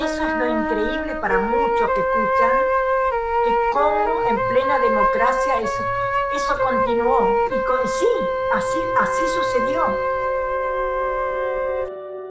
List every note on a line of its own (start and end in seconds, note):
0.00 1.25 D#4
1.28 1.87 A#4
1.87 3.11 C5
3.11 3.73 A#4
3.74 4.06 G#4
4.06 4.36 A#4
4.36 5.61 C5
5.62 6.56 C#5
6.58 6.86 C5
6.86 7.49 A#4
7.50 11.87 C5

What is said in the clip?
eso es lo increíble para muchos que escuchan, que cómo en plena democracia eso, eso continuó. Y sí, así, así sucedió.